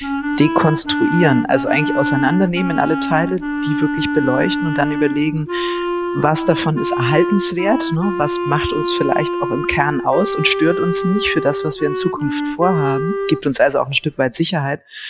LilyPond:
\new Staff \with { instrumentName = "clarinet" } { \time 4/4 \tempo 4 = 143 cis'8 d'8 e'4 d'4. cis'8 | d'2 cis'2 | d'1~ | d'4 f'2 e'4 |
f'2 e'4 f'4~ | f'1 | g'1 | fis'4 d'4 g'2 | }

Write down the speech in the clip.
dekonstruieren, also eigentlich auseinandernehmen in alle Teile, die wirklich beleuchten und dann überlegen, was davon ist erhaltenswert, ne? was macht uns vielleicht auch im Kern aus und stört uns nicht für das, was wir in Zukunft vorhaben, gibt uns also auch ein Stück weit Sicherheit.